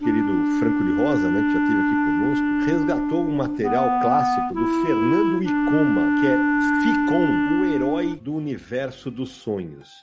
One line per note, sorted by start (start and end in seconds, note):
0.00 3.60 D4
3.60 4.51 B3
4.52 5.42 E4
5.42 8.14 D4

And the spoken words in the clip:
querido Franco de Rosa, né, que já esteve aqui conosco, resgatou um material clássico do Fernando Icoma, que é Ficon, o herói do universo dos sonhos.